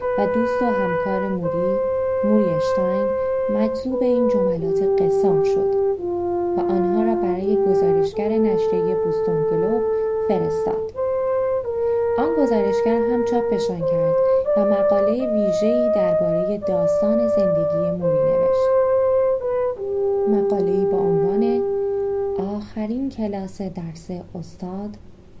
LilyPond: \new Staff \with { instrumentName = "horn" } { \time 4/4 \tempo 4 = 85 b'2 c''2~ | c''4. b'4 g'4.~ | g'8 f'2 g'4 a'8~ | a'2.~ a'8 c''8~ |
c''8 ais'2. c''8~ | c''8 d''4 dis''2 d''8~ | d''4. c''2 b'8 | g'1 | }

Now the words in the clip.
و دوست و همکار موری موری اشتاین مجذوب این جملات قصار شد و آنها را برای گزارشگر نشریه بوستون گلوب فرستاد. آن گزارشگر هم چاپشان کرد و مقاله ویژه‌ای درباره داستان زندگی موری نوشت. مقاله‌ای با عنوان آخرین کلاس درس استاد